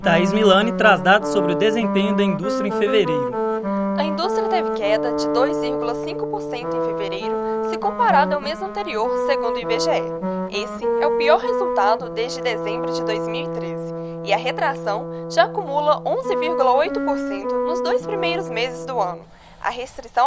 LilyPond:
\new Staff \with { instrumentName = "bassoon" } { \time 4/4 \tempo 4 = 100 g4 fis4 d4 g4 | c'8 a16 c'16 b8 a8 g4 a4 | d2. e4 | a4 gis8 fis8 gis4 b4 |
e4 fis8 gis8 ais4 b4 | e1~ | e2. b4 | cis'4 b4 e2 | }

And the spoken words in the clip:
Thaís Milani traz dados sobre o desempenho da indústria em fevereiro. A indústria teve queda de 2,5% em fevereiro, se comparada ao mês anterior, segundo o IBGE. Esse é o pior resultado desde dezembro de 2013, e a retração já acumula 11,8% nos dois primeiros meses do ano. A restrição